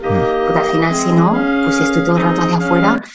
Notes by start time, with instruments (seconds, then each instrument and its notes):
0.00 bassoon D#3, clarinet A#3 G4, oboe D#5
0.87 bassoon G#3, clarinet C4 G#4
1.28 clarinet C#4, bassoon C#4, oboe F5
2.12 bassoon C4, clarinet D#4, oboe D#5
2.56 clarinet C#4, bassoon C#4, oboe F5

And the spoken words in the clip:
Hmm. Porque al final, si no, pues si estoy todo el rato hacia afuera,